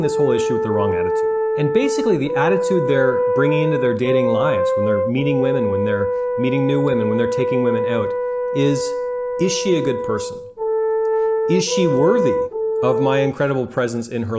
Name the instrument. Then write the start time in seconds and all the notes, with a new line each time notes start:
horn
0.00 A4
2.24 B4
4.02 C5
5.16 B4
10.57 A4
11.66 B4
12.51 A4